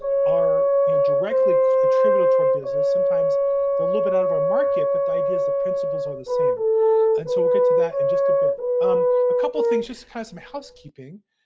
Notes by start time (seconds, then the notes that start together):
0.00 C#5
1.29 C5
2.62 C#5
6.26 B4
6.56 A4
7.25 B4
7.90 C#5
8.58 B4
9.54 A#4